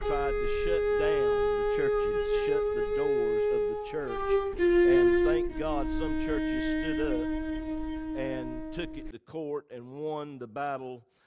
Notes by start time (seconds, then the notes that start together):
0.01 G#4
4.07 G4
4.59 F4
5.48 D#4